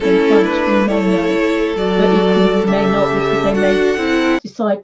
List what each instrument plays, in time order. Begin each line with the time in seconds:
0.00 cello A3, viola C#4, violin E4 A4
0.41 viola D4, violin B4
0.87 viola E4, violin A4 C#5
1.75 cello F#3, viola F#4, violin D5
2.66 cello C#3, viola G4, violin E5
3.53 cello D4, viola F#4, violin F#5
3.97 cello C4, viola E4